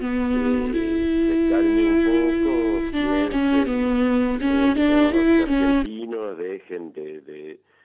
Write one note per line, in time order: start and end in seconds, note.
0.00 0.73 B3
0.73 2.92 E4
2.92 3.29 D4
3.32 3.66 C#4
3.66 4.39 B3
4.41 4.75 C#4
4.75 5.12 D4
5.12 5.46 E4
5.46 5.83 C#4